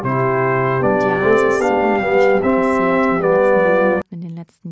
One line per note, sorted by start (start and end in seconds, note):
0.00 0.80 C3
0.00 0.81 E4
0.00 3.60 G4
0.00 0.82 C5
0.80 1.20 B3
0.80 1.20 D4
0.80 1.61 D5
1.20 1.59 A3
1.20 1.60 C4
1.59 1.99 B3
1.59 2.01 D4
1.59 2.41 F5
2.00 2.40 G3
2.00 2.41 B3
2.42 3.20 C4
2.42 3.18 C4
2.42 3.22 E5
3.18 3.98 G3
3.18 4.00 B3
3.18 4.02 D5
3.63 4.02 F4